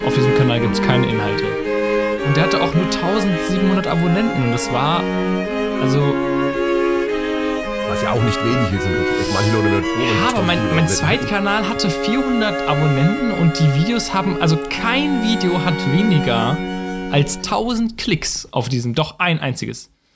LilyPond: <<
  \new Staff \with { instrumentName = "violin" } { \time 4/4 \tempo 4 = 110 gis'4 ais'2 c''4 | cis''4 dis''2 f''4~ | f''4 dis''2 cis''4~ | cis''4 dis''2 e''4 |
fis''4 gis''4 b''4 gis''4~ | gis''4 f''2.~ | f''2. fis''4~ | fis''1 | }
  \new Staff \with { instrumentName = "violin" } { \time 4/4 dis'4. f'8 g'4 gis'4 | g'4 gis'2. | ais'2 gis'8 fis'8 f'4 | gis'2 c''4 cis''4 |
b'2 cis''4 dis''4 | cis''1~ | cis''2 gis'4 ais'4~ | ais'1 | }
  \new Staff \with { instrumentName = "viola" } { \time 4/4 c'4 ais4 dis'2 | cis'4 c'8 cis'8 dis'8 c'8 cis'4~ | cis'2 c'4 cis'4 | f'4 dis'4 gis'2 |
fis'4 e'2 dis'4 | gis'1~ | gis'2 cis'2~ | cis'1 | }
  \new Staff \with { instrumentName = "cello" } { \time 4/4 gis4 g4 dis4 gis4 | ais4 gis8 ais8 c'8 gis8 cis'8 c'8 | ais8 gis8 fis4 gis4 cis4 | cis'4 c'4 gis4 cis'4 |
dis'4 e'4 ais4 c'4 | cis'1~ | cis'2. fis4~ | fis1 | }
>>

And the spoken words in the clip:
Auf diesem Kanal gibt es hm. keine Inhalte. Und der hatte auch nur 1700 Abonnenten und das war, also. Was ja auch nicht wenig ist. Manche Leute werden froh, wenn Ja, aber mein, mein Zweitkanal hatte 400 Abonnenten und die Videos haben, also kein Video hat weniger als 1000 Klicks auf diesem, doch ein einziges.